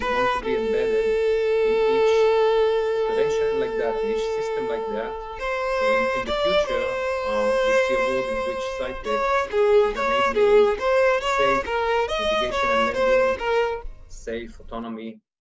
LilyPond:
\new Staff \with { instrumentName = "violin" } { \time 4/4 \tempo 4 = 139 b'4 a'2.~ | a'1~ | a'1~ | a'8 c''2 d''4 c''8~ |
c''1~ | c''4 cis''4 gis'4 cis''4 | gis'4 c''4 cis''4 ais'4 | dis''4 cis''4 c''4 ais'4 | }